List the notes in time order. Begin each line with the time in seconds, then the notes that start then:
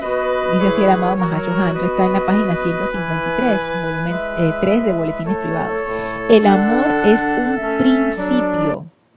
0.00 B3 F#4 B4 D#5
0.57 E3 G#4 C#5
1.17 F#3 F#4 A#4
1.73 B3 B4 D#5
2.92 E3 E4 G#5
4.08 G#3 E5
5.24 A3 A4 C#5
5.85 A2
6.41 D3 D4 F#5
7.56 A3 C#4 E5
8.15 F#3 D4 D5